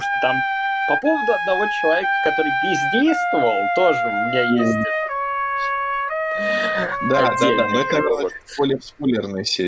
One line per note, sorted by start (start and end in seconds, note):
0.00 1.02 G5
1.03 2.02 G#5
2.02 3.03 G5
3.06 4.59 F5
4.59 5.08 D#5
5.08 6.09 C#5
6.09 6.86 D#5
6.90 7.13 C#5
7.13 8.15 C5